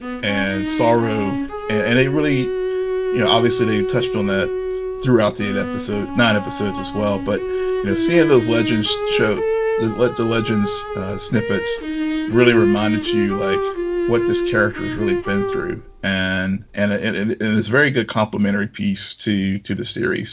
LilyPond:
\new Staff \with { instrumentName = "viola" } { \time 4/4 \tempo 4 = 122 b8 cis'8 dis'4 cis'4 gis'4 | fis'1~ | fis'2. b4 | cis'2. fis'4 |
e'4 dis'4 gis'4 a'4 | gis'2. ais'4 | dis'4 f'4 dis'8 f'8 g'4 | f'2 dis'8 f'8 g'4 | }